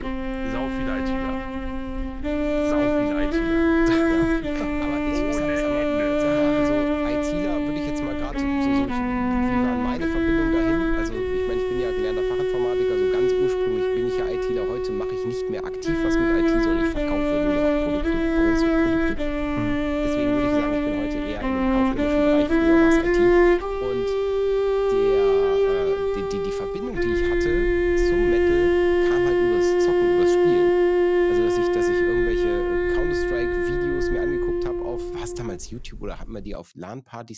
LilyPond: \new Staff \with { instrumentName = "viola" } { \time 4/4 \tempo 4 = 54 c'2 d'4 e'4 | d'2.~ d'8 cis'8 | b4 e'4 fis'2~ | fis'2~ fis'16 e'4 d'8.~ |
d'16 e'4 d'2 c'8 d'16~ | d'16 e'8 f'8 g'2~ g'8.~ | g'16 f'2.~ f'8.~ | f'1 | }